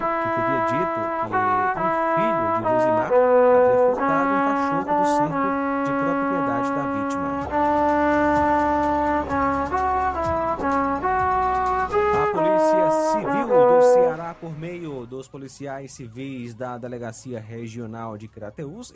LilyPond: \new Staff \with { instrumentName = "trombone" } { \time 4/4 \tempo 4 = 136 e'2. fis'4 | e'2 dis'4 b4~ | b4 cis'2 d'4 | cis'1~ |
cis'4 d'2.~ | d'4 cis'4 fis'4 e'4 | cis'4 fis'2 gis'4 | dis'2 cis'8 b4. | }